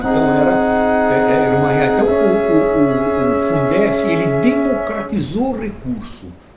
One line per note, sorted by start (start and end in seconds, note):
0.00 2.05 C4
0.00 2.06 D#4
0.00 5.14 G#4
0.00 2.03 F#5
2.06 5.12 C#4
2.06 5.13 C#4
2.06 5.11 E5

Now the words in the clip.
Então era, é, é, era uma realidade. Então o, o, o, o Fundef ele democratizou o recurso